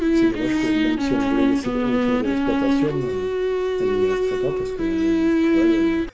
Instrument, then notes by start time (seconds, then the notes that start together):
viola
0.00 E4
0.35 D#4
0.97 C#4
1.64 B3
2.24 C#4
2.89 F#4
4.78 E4